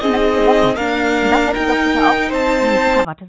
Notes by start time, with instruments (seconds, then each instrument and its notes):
0.00 cello C4, viola D#4, violin G#4 D#5
0.74 viola A#3, cello D4, violin A#4 F5
1.51 viola D#4, cello D#4, violin G5
2.28 cello C4, violin C5 A5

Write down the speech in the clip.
schon letzte Woche. Und das hätte doch bitte auch eine Zuckerwatte